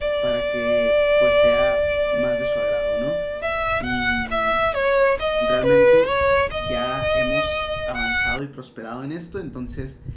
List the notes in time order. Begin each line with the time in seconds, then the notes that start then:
0.00 D5
3.41 E5
3.83 F#5
4.31 E5
4.73 C#5
5.19 D#5
5.63 B4
6.05 C#5
6.51 D#5
7.94 F#5